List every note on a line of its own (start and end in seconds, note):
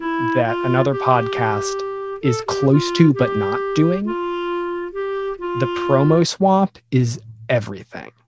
0.00 0.44 E4
0.44 0.89 F4
0.90 2.21 G4
2.21 2.44 A4
2.46 2.69 G4
2.70 3.12 F4
3.12 4.02 G4
4.04 4.92 F4
4.92 5.36 G4
5.38 6.25 F4